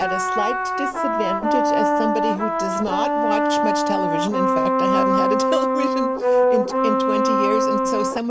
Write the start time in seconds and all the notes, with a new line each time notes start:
0.00 F#4
0.94 E4
1.42 D4
2.38 E4
2.89 D4
4.30 C4
6.20 B3
6.71 C4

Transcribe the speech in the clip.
at a slight disadvantage as somebody who does not watch much television. In fact, I haven't had a television in in twenty years, and so some